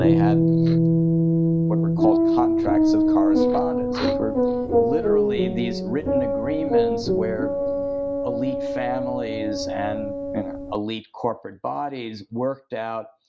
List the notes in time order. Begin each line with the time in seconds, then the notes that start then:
0.00 E3
1.98 E4
2.67 D#4
3.34 B3
4.01 C#4
4.35 B3
4.71 A#3
5.02 G#3
5.36 F#3
6.05 C#4
6.70 A#3
7.06 F#3
7.38 C#4